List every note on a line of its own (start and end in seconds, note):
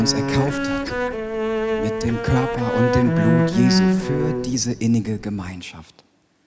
0.00 0.48 C#3
0.49 0.85 C#4
0.89 1.11 B3
1.11 2.08 A3
2.10 2.58 A#3
2.58 3.05 B3
3.05 3.52 E3
3.52 4.00 F#3
4.00 4.49 B2